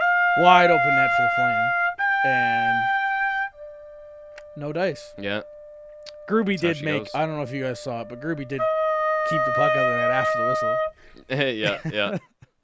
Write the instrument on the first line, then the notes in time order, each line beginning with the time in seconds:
trumpet
0.00 F5
1.98 G5
3.51 D5
8.58 D#5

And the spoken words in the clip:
wide open net for the Flame, and no dice. yeah. Gruby how did make. goes. I don't know if you guys saw it, but Gruby did keep the puck out of the net after the whistle yeah, yeah.